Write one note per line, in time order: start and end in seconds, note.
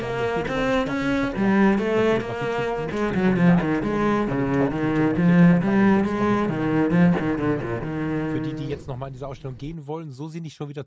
0.00 0.45 A#3
0.48 0.87 C4
0.87 1.31 C#4
1.36 1.78 G3
1.78 2.20 A3
2.20 2.88 A#3
2.91 3.14 G#3
3.14 3.36 F#3
3.36 3.58 F3
3.60 3.82 D#3
3.82 4.27 G#3
4.27 4.70 C#3
4.70 5.15 D#3
5.17 5.61 F3
5.62 6.04 G3
6.04 6.48 G#3
6.48 6.90 D#3
6.90 7.13 F3
7.19 7.38 D#3
7.38 7.60 D3
7.62 7.81 A#2
7.81 8.71 D#3